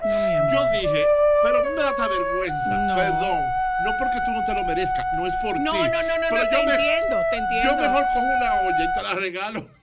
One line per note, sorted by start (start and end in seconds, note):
0.00 0.82 E5
0.82 1.63 D5
1.63 2.45 C#5
2.46 5.72 F#5
5.72 7.36 E5
7.36 9.00 F#5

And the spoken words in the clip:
No, mi amor. Yo dije, pero a mí me da hasta vergüenza. No. Perdón. No porque tú no te lo merezcas, no es por No, ti. no, no, no, Pero no, yo te entiendo, te entiendo. Yo mejor cojo una olla y te la regalo.